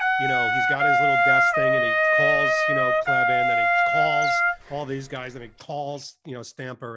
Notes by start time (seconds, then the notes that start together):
0.00 F#5
0.79 F5
1.53 D#5
3.06 F5